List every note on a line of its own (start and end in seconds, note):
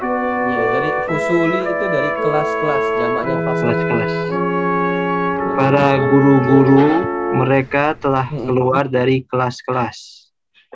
0.00 0.54 B3
0.00 1.07 F#4
0.00 2.69 B4
0.00 1.08 D5
0.54 1.08 A3
1.08 2.16 G#3
1.08 4.27 E4
1.08 1.61 E5
1.64 2.15 D5
2.15 3.23 A3
2.15 3.23 C#5
2.69 3.23 A4
3.23 4.30 E3
3.23 6.42 G#4
3.23 4.31 B4
4.27 5.37 F3
4.27 7.49 C#4
4.27 5.38 C#5
5.39 5.92 F#3
5.39 7.53 A4
5.93 6.45 G#3
6.42 7.52 A3
6.42 6.96 F#4
7.00 7.53 F4